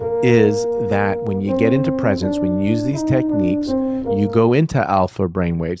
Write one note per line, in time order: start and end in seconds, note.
0.00 1.43 A#3
1.47 2.20 C4
2.22 2.93 D4
2.93 3.29 D#4
3.29 3.66 D4
3.68 4.04 C4
4.05 4.39 A#3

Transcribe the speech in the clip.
is that when you get into presence when you use these techniques you go into alpha brainwaves.